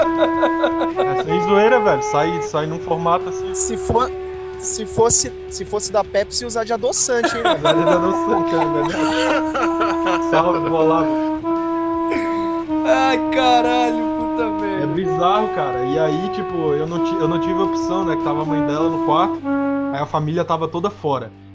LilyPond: \new Staff \with { instrumentName = "saxophone" } { \time 4/4 \tempo 4 = 96 e'4. fis'8 gis'2 | fis'1~ | fis'1~ | fis'16 e'2 dis'4 e'8.~ |
e'4~ e'16 dis'4 e'4.~ e'16~ | e'16 dis'2.~ dis'8. | fis'2. e'4~ | e'4. d'8 e'4 cis'4 | }